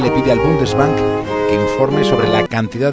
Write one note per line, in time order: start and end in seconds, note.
0.00 0.63 D#3
0.00 0.31 D#4
0.00 0.65 G4
0.00 0.65 A#4
0.34 0.65 C#4
0.63 1.25 G#2
0.63 1.26 C4
0.63 1.28 D#4
0.63 1.24 G#4
1.24 1.88 G#3
1.24 1.87 D#4
1.24 2.46 G#4
1.24 1.85 C5
1.87 2.20 G3
1.87 2.46 F4
1.87 2.46 D5
2.23 2.46 F3